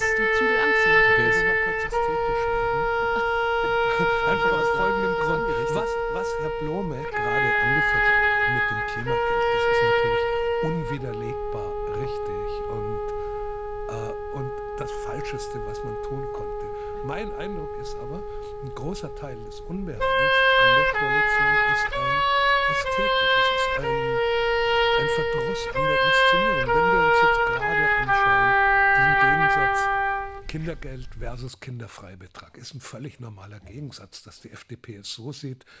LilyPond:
\new Staff \with { instrumentName = "oboe" } { \time 4/4 \tempo 4 = 63 a'2 ais'2~ | ais'2.~ ais'8 gis'8~ | gis'4. ais'2 gis'8~ | gis'1~ |
gis'1~ | gis'4 c''4 gis'4 cis''4 | c''4 ais'2 c''4 | ais'4 gis'8 g'2~ g'8 | }